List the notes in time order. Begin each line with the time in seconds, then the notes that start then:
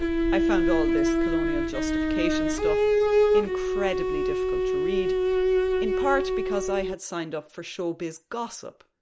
0.00 E4
1.72 D#4
2.57 G#4
3.45 F#4